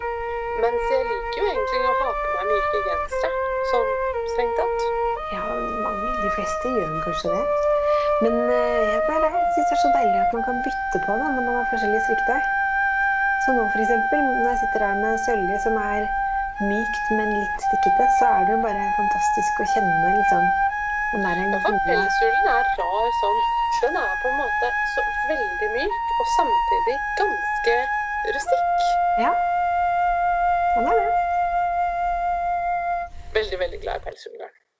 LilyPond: \new Staff \with { instrumentName = "flute" } { \time 4/4 \tempo 4 = 58 ais'4. c''8 d''4 c''4 | ais'4 dis''2 d''4 | dis''4 f''4 g''2~ | g''1 |
gis''4 g''4 gis''4 g''4 | gis''4 g''4 ais''4 gis''4~ | gis''4 ais''4 gis''4. f''8~ | f''1 | }